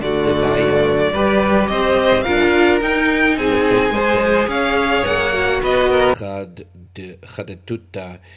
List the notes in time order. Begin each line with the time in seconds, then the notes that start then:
0.00 D3 A3 F#4 D5
1.12 G3 G4 B4
1.67 C4 C5 D#5
2.21 D4 F4 A#4 F5
2.81 D#4 G5
3.37 C4 G#4 G#5
3.90 G#3 G#4 C5
4.47 C#4 C#5 F5
5.05 A#3 F#5
5.32 F#4
5.61 B3 B4 D#5
5.89 A#4